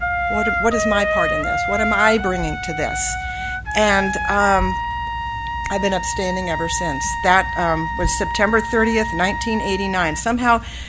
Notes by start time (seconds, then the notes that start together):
0.00 F5
0.70 D#5
1.43 F5
2.16 F#5
3.64 G#5
4.39 A#5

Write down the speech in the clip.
"What what is my part in this? What am I bringing to this?" And um, I've been abstaining ever since. That um, was September 30th, 1989. Somehow,